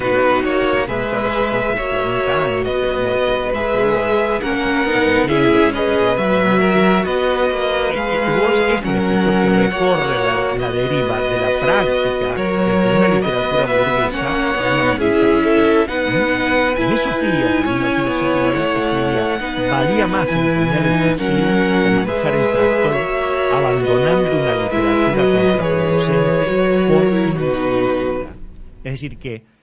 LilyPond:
<<
  \new Staff \with { instrumentName = "violin" } { \time 4/4 \tempo 4 = 68 b'8 cis''8 e''2 dis''4 | e''4 fis''4 e''8 dis''8 e''4 | dis''4 f''4 fis''2 | dis''2 cis''4 dis''8 e''8 |
fis''4 e''4 fis''4 gis''4~ | gis''4 fis''2 gis''4 | fis''4 e''2 dis''4 | e''8 dis''8 cis''2 b'4 | }
  \new Staff \with { instrumentName = "violin" } { \time 4/4 fis'4 b'4 cis''4 b'4~ | b'4 ais'4 gis'8 b'4 ais'8 | b'2 ais'4 cis''4 | b'2 ais'4 b'4 |
cis''4 gis'8 a'8 b'2 | cis''2 b'2 | ais'4 b'4 cis''4 b'4~ | b'2~ b'8 ais'8 fis'4 | }
  \new Staff \with { instrumentName = "viola" } { \time 4/4 dis'4 gis'4 fis'2 | gis'4 cis'8 dis'8 e'8 gis'8 fis'4~ | fis'4 gis'4 cis'4 fis'4~ | fis'1 |
cis'8 dis'8 e'4 dis'4 e'4~ | e'2 dis'4 e'8 dis'8 | cis'4 gis'4 fis'2 | e'8 fis'8 gis'4 fis'8. e'16 dis'4 | }
  \new Staff \with { instrumentName = "cello" } { \time 4/4 b8 ais8 gis4 ais4 b4 | gis4 ais8 b8 cis'4 fis4 | b8 ais8 gis4 fis4 ais4 | b2 fis4 b4 |
ais8 b8 cis'4 b4 e'8 dis'8 | cis'8 b8 a4 b4 e4 | fis4 gis4 ais4 b8 ais8 | gis8 fis8 e4 fis4 b,4 | }
>>